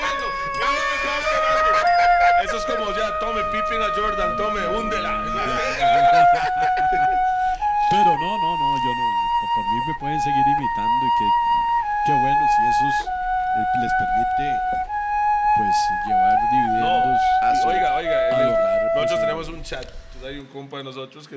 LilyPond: \new Staff \with { instrumentName = "flute" } { \time 4/4 \tempo 4 = 99 cis''2 dis''4 f''4 | dis''1~ | dis''4. f''4 fis''4.~ | fis''8 gis''4 ais''2~ ais''8~ |
ais''8 gis''4 ais''2 gis''8~ | gis''4. fis''2~ fis''8~ | fis''8 gis''2 fis''8 gis''8 fis''8~ | fis''4.~ fis''16 e''2~ e''16 | }